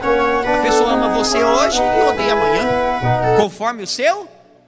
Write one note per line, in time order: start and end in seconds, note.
0.00 0.46 A#3
0.00 0.44 C#4
0.00 0.43 C#5
0.00 1.29 F#5
0.43 0.87 B3
0.43 0.87 D4
0.43 0.65 B4
0.66 0.87 A4
0.87 1.30 C4
0.87 1.30 D#4
0.87 1.72 G#4
1.30 1.72 C#4
1.30 1.74 C#4
1.30 1.71 E5
1.71 1.92 B3
1.71 2.16 D#4
1.71 3.23 B4
1.71 2.14 F#5
1.92 2.14 A3
2.16 2.38 G#3
2.16 3.02 E4
2.16 2.59 G#5
2.38 2.59 A3
2.60 3.00 B3
2.60 3.44 F#5
3.00 3.43 B2
3.00 3.44 D#4
3.23 3.44 A4